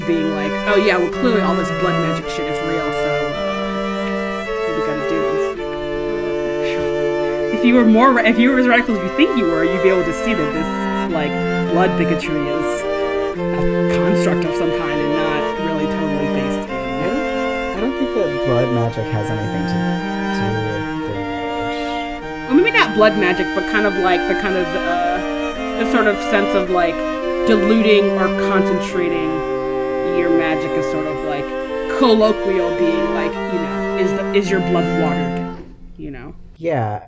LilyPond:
<<
  \new Staff \with { instrumentName = "violin" } { \time 4/4 \tempo 4 = 54 d''4 e''4 f''4 e''4~ | e''4 d''2. | e''2 f''8 dis''8 d''4 | c''4 d''4 dis''4 f''4 |
d''4 g''2 f''4 | g''2. f''4 | dis''8 d''4. c''2~ | c''4 d''4 e''4 f''4 | }
  \new Staff \with { instrumentName = "violin" } { \time 4/4 b'4 cis''4 d''2 | cis''4 a'2~ a'8 b'8 | c''4. ais'8 a'4 f'8 g'8 | a'4 ais'2 c''4 |
ais'1~ | ais'2 dis''4. d''8 | c''4. b'8 g'2~ | g'8 a'8 ais'2 a'4 | }
  \new Staff \with { instrumentName = "viola" } { \time 4/4 g'2 a'4 ais'4 | a'8 g'8 f'2. | g'4 c'2 d'8 dis'8 | f'2 dis'8 d'8 c'4 |
f'4 dis'2 d'4 | dis'4. f'8 dis'8 d'8 c'8 d'8 | dis'8 f'8 g'4 dis'2~ | dis'4 f'4 g'4 c'4 | }
  \new Staff \with { instrumentName = "cello" } { \time 4/4 g4 fis8 e8 d4 g4 | a4 d2 d'4 | c'8 ais8 a8 g8 f4 ais4 | f4 ais8 a8 g4 a4 |
ais4 dis8 f8 g8 dis8 ais4 | dis4 dis'8 d'8 c'8 ais8 a8 b8 | c'4 g4 c2 | c'4 ais8 gis8 g4 f4 | }
>>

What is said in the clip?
being like oh yeah well clearly all this blood magic shit is real so uh this is what we got to do. And it's like uh actually if you were more if you were as radical as you think you were you'd be able to see that this like blood bigotry is a construct of some kind and not really totally based in I don't I don't think that blood magic has anything to do with the mage. well maybe not blood magic but kind of like the kind of uh the sort of sense of like diluting or concentrating your magic is sort of like colloquial being like you know is the is your blood watered down you know Yeah,